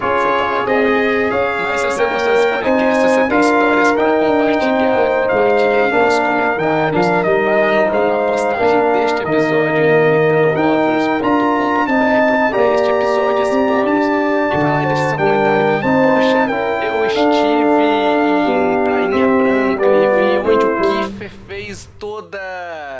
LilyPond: <<
  \new Staff \with { instrumentName = "trumpet" } { \time 4/4 \tempo 4 = 91 cis''4 dis''4 f''4 g''4 | gis''4 f''4 g''2 | f''2 g''8 f''8 dis''4 | f''2 dis''2 |
g''4 ais''4 a''4 ais''4~ | ais''4 a''2 g''4 | a''4 g''4 f''2~ | f''4 e''4 d''4 c''4 | }
  \new Staff \with { instrumentName = "horn" } { \time 4/4 gis'2 cis''2 | c''4 ais'2 c''4~ | c''4 ais'2. | c''4 ais'2.~ |
ais'2 dis''4 d''4~ | d''2~ d''8 c''8 ais'4 | c''4 ais'8 a'2~ a'8 | g'2~ g'8 f'8 e'4 | }
  \new Staff \with { instrumentName = "trombone" } { \time 4/4 f'4 gis'2 ais'4 | dis'4 f'4 dis'2~ | dis'4 d'4 dis'8 d'8 dis'4~ | dis'4 d'4 ais2 |
dis'4 f'4 dis'4 g'4~ | g'2 fis'4 d'4 | dis'4 e'4 d'2~ | d'4 c'4 b4 c'8 e'8 | }
  \new Staff \with { instrumentName = "tuba" } { \time 4/4 cis'4 c'4 cis'4 ais4 | c'4 d'4 dis'8 d'8 c'8 ais8 | gis4 ais4 dis8 f8 g4 | gis4 ais4 dis2 |
dis'4 d'4 c'4 ais4~ | ais8 c'8 d'4 d4 g4 | c'4 cis'4 d'2 | b4 c'4 g4 a8 g8 | }
>>